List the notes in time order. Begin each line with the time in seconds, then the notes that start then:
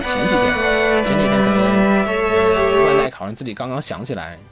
0.00 B3 B4 D5 F#5
0.53 A3
1.04 G3 E5
2.05 A3 A4 C#5
2.54 G4